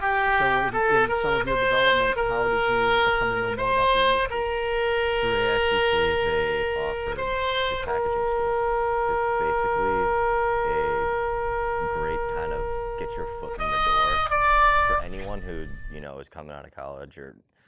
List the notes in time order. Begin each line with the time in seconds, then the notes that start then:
0.00 G4
0.72 A4
1.08 A#4
1.46 C5
2.16 A#4
3.57 C5
4.30 A#4
7.17 C5
7.86 A#4
13.58 D#5
14.30 D5